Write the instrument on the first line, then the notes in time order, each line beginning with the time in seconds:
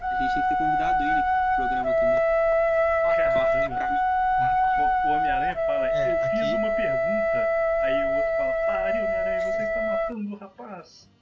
flute
0.00 F#5
1.83 E5
3.68 F#5
5.54 E5